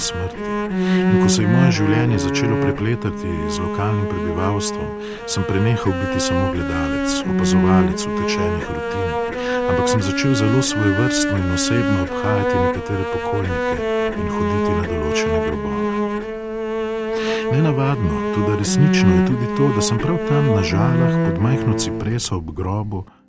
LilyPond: \new Staff \with { instrumentName = "cello" } { \time 4/4 \tempo 4 = 87 ais8 gis8 fis4 f8 dis8 cis4 | gis2.~ gis8 ais8~ | ais8 c'4 cis'4 fis4 gis8~ | gis8 ais4 b4 cis'4 d'8~ |
d'8 cis'4 b4 ais4 b8 | a8 gis4 a4 gis4 a8~ | a2 gis4 fis4 | gis4 a4 e4 a,4 | }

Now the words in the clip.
smrti, in ko se je moje življenje začelo prepletati z lokalnim prebivalstvom, sem prenehal biti samo gledalec, opazovalec utečenih rutin, ampak sem začel zelo svojevrstno in osebno obhajati nekatere pokojnike in hoditi na določene grobove. Nenavadno, tudi resnično je tudi to, da sem prav tam na žalah pod majhno cipreso ob grobu